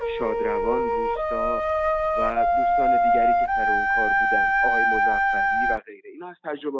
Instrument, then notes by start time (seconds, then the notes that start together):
flute
0.00 A#4
1.16 D#5
2.33 F5
3.47 G5